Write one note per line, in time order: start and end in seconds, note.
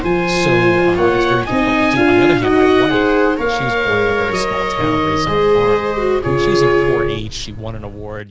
0.00 0.96 F3
0.00 1.46 F4
0.00 0.95 C5
0.00 0.97 G#5
0.96 1.44 A#3
0.96 1.44 C#5
0.96 1.45 F#5
1.45 1.95 C4
1.45 1.95 D#4
1.45 1.94 D#5
1.45 2.40 G#5
1.95 2.41 D4
1.95 2.39 F4
1.95 2.43 F5
2.39 3.37 D#4
2.39 2.87 F#4
2.39 2.90 D#5
2.39 3.36 F#5
2.89 3.36 G#4
2.89 3.37 C5
3.36 3.85 A#3
3.36 5.26 A#4
3.36 5.26 C#5
3.36 4.32 F5
3.85 4.30 G#3
4.30 4.78 F#3
4.30 6.22 D#5
4.78 5.26 D#3
5.26 6.21 G#3
5.26 5.98 G#4
5.26 6.21 C5
5.98 6.21 F#4
6.22 7.20 C#3
6.22 7.19 F4
6.22 7.18 G#4
6.22 7.18 C#5